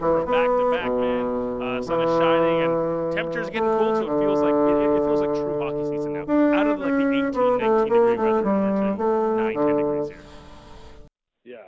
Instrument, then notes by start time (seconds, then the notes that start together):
bassoon
0.00 E3
0.25 B3
0.80 B2
1.86 E3
3.54 A3
4.05 D3
6.27 D4
6.78 C#4
7.33 B3
7.59 A3
7.88 A#3
8.15 A3
8.43 G3
8.97 A3
9.53 D3